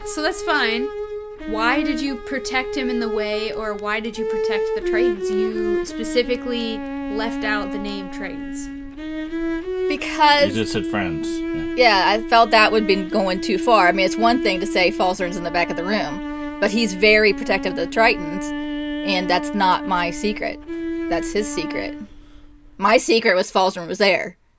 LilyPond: \new Staff \with { instrumentName = "viola" } { \time 4/4 \tempo 4 = 87 gis'2 dis'4 gis'4~ | gis'2 a'4 f'8 fis'8 | f'8 dis'8 cis'2.~ | cis'4 dis'8 e'8 fis'8 dis'8 e'4~ |
e'2 dis'4 e'4~ | e'2 d'2~ | d'4 cis'4 d'2~ | d'2 e'4 d'4 | }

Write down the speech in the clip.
So that's fine. Why did you protect him in the way, or why did you protect the Tritons? You specifically left out the name Tritons. Because. You just said friends. Yeah. yeah, I felt that would have been going too far. I mean, it's one thing to say Falzarin's in the back of the room, but he's very protective of the Tritons, and that's not my secret. That's his secret. My secret was Falzarin was there.